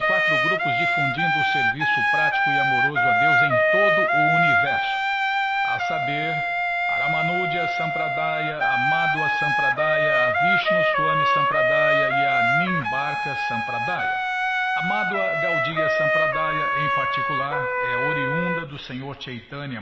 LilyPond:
\new Staff \with { instrumentName = "trumpet" } { \time 4/4 \tempo 4 = 103 dis''4 f''4 g''4 gis''4 | g''4 f''4 dis''4 f''4 | g''2 f''2~ | f''2~ f''8. g''4 gis''16~ |
gis''8. dis''4 f''8 dis''8 cis''4 dis''16~ | dis''8. f''4 cis''16 gis''2 | fis''2 e''4 dis''4 | cis''2 b'2 | }